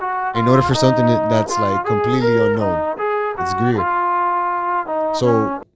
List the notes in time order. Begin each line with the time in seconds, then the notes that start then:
0.00 F#4
0.34 F4
0.73 D#4
1.49 F4
1.84 G#4
2.20 A#4
2.59 D#4
2.97 G#4
3.37 F#4
3.77 F4
4.86 D#4
5.23 C#4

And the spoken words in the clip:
in order for something that's like completely unknown? It's Grier. So